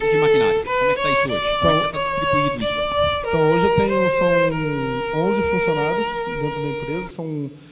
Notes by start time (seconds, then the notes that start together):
0.00 A4
0.66 B4
0.95 C#5
1.28 D5
1.93 C#5
2.60 D5
3.23 A#4
3.88 C5
4.50 A#4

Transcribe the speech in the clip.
e de maquinário. Como é que está isso hoje? Como então, é que você está distribuído isso aí? Então, hoje eu tenho, são 11 funcionários dentro da empresa, são